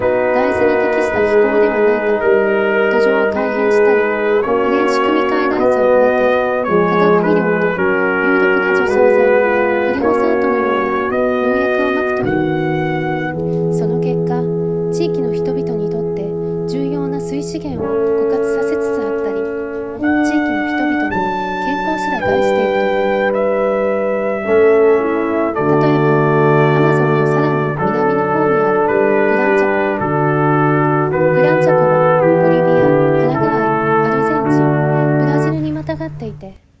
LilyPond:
<<
  \new Staff \with { instrumentName = "trumpet" } { \time 4/4 \tempo 4 = 54 b'2 ais'4 b'4 | cis''4 dis''4 cis''8 b'8 ais'4 | b'4 cis''4 dis''4 fis''4 | e''1~ |
e''2 fis''4 a''4 | g''4 e''2 d''4~ | d''4 a'4 b'4 a'4 | b'8 a'8 g'4 a'4 fis'4 | }
  \new Staff \with { instrumentName = "horn" } { \time 4/4 fis'4 gis'4 ais'4 gis'4 | fis'2 gis'4 fis'4~ | fis'8 f'8 fis'2. | gis'1 |
a'1 | b'2 a'8 e'8 fis'4~ | fis'4 a'4. g'8 fis'4~ | fis'4 e'2 d'4 | }
  \new Staff \with { instrumentName = "trombone" } { \time 4/4 dis'1 | cis'4 b4 gis4 cis'4 | b4 cis'4 b2~ | b1 |
cis'2 d'2~ | d'2 cis'4 a4~ | a4 d'2. | b2 a2 | }
  \new Staff \with { instrumentName = "tuba" } { \time 4/4 b8 ais8 gis4 g4 gis4 | ais4 b4 f4 fis4 | gis4 ais4 b4 dis4 | e1 |
a2 d'4 fis4 | g2 a4 d4~ | d4 fis4 g4 d4 | dis4 e8 d8 cis4 d4 | }
>>